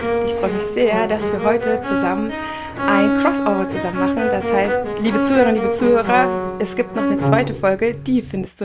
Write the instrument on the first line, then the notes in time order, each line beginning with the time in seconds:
double bass
0.00 A#3
0.46 G#3
0.90 F#3
1.19 G#3
1.38 A#3
1.60 B3
1.82 C#4
2.29 D#4
2.78 C#4
3.74 D#4
3.94 C#4
4.17 B3
4.41 A#3
4.66 B3
4.84 G#3
5.10 C#4
5.35 B3
5.55 A#3
5.81 G#3
6.05 F#3
6.95 C#4
7.20 C#3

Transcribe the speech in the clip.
Und ich freue mich sehr, dass wir heute zusammen ein Crossover zusammen machen. Das heißt, liebe Zuhörerinnen, liebe Zuhörer, es gibt noch eine zweite Folge, die findest du